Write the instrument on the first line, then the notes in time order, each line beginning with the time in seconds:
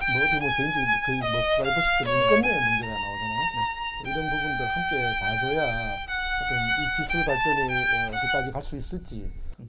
violin
0.00 G5
0.40 G#5
1.21 D#5
1.64 F5
2.05 C#5
2.43 G#5
2.82 A#5
4.04 G5
6.07 F#5
7.09 G5
7.28 A5
7.68 G5
8.12 F#5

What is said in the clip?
뭐 어떻게 보면 개인적인 거의 뭐 프라이버시권 인권의 문제가 나오잖아요. 네. 이런 부분들 함께 봐줘야 어떤 이 기술 발전이 어, 어디까지 갈수 있을지 음.